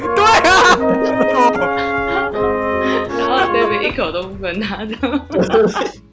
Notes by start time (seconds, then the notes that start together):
0.00 A#3 F4 A#4 C#5
0.76 C4 D#4 D#5
1.15 G#4
1.54 C#4 F5
2.33 G#3 C4 D#5
2.70 F#4
3.05 C#4 F4 C#5
3.12 A#3
3.46 G#3 F4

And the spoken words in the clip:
对啊，然后 David 一口都不分他的。